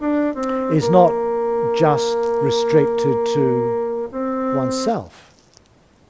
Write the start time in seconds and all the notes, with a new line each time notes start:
0.00 D4
0.34 C4
0.80 A#3
4.11 C4